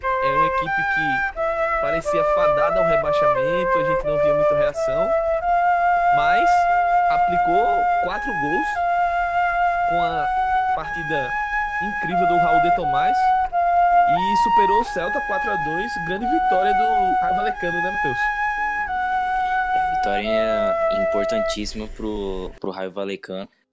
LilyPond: \new Staff \with { instrumentName = "flute" } { \time 4/4 \tempo 4 = 89 c''4 g''4 e''4 d''4 | e''8 d''8 c''4 d''4 e''4 | f''1 | gis''4 f''2 fis''4 |
gis''2 f''4 fis''4 | f''4 ais''4 gis''2 | fis''2 gis''2 | fis''2 e''2 | }